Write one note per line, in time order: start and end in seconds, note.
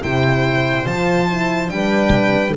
0.00 0.85 C3
0.00 0.85 E4
0.00 1.72 C5
0.00 0.86 G5
0.85 1.70 F3
0.85 1.27 F4
0.85 1.69 A5
1.28 1.67 E4
1.67 2.55 G3
1.67 2.52 D4
1.67 2.55 B4
1.67 2.54 G5